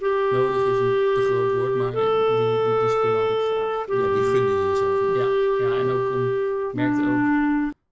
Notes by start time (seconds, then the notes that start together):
0.00 G4
1.92 A4
3.87 G4
6.75 D4